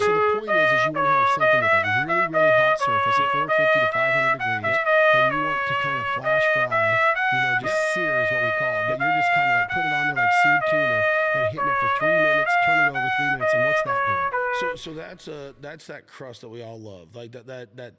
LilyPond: \new Staff \with { instrumentName = "trumpet" } { \time 4/4 \tempo 4 = 130 gis'4 dis''4 cis''4 dis''8 e''8 | fis''8 e''8 dis''4 cis''4. dis''8~ | dis''8 e''4 fis''8 e''8 dis''4 cis''8~ | cis''4. dis''4 e''4 fis''8~ |
fis''8 dis''2. f''8~ | f''4 fis''4 f''4 dis''4~ | dis''4 cis''4 dis''4 f''4 | fis''4 dis''4 cis''4 b'4 | }